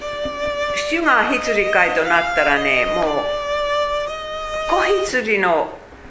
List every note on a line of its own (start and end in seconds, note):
0.00 1.02 D5
1.02 2.03 D#5
2.03 2.54 F5
2.54 3.05 D#5
3.05 4.06 D5
4.06 5.08 D#5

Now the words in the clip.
主が羊飼いとなったらねもう子羊の